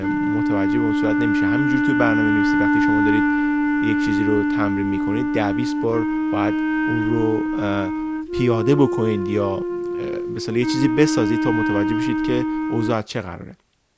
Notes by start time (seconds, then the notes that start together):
0.00 D4
5.89 D#4
8.24 F4
10.59 D#4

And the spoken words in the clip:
متوجه به اون صورت نمیشه. همینجوری تو برنامه نویسی وقتی شما دارید یک چیزی رو تمرین می‌کنید ده 20 بار باید اون رو پیاده بکنید یا به یه چیزی بسازید تا متوجه بشید که اوضاع چه قراره.